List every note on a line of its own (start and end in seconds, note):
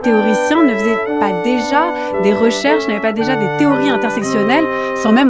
0.00 0.53 B3
0.00 0.55 D4
0.00 0.53 B4
0.00 0.54 G5
0.53 1.06 C#4
0.53 1.07 E4
0.53 1.58 A4
0.53 1.05 E5
1.05 1.57 D4
1.05 2.64 D4
1.05 2.11 F#5
1.57 2.09 B3
1.57 2.63 B4
2.11 2.64 G3
2.11 3.17 E5
2.63 3.18 A3
2.63 3.16 C#4
2.63 3.69 A4
3.16 3.70 D3
3.16 4.21 D4
3.16 3.70 F#5
3.70 4.23 G3
3.70 5.27 G4
3.70 4.21 B4
4.21 5.27 C4
4.21 5.26 D#5